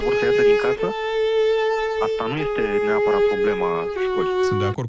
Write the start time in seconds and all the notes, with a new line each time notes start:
0.00 G#4
0.77 A4
2.37 G#4
3.95 F#4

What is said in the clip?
vor să iasă din casă? Asta nu este neapărat problema școlii. Sunt de acord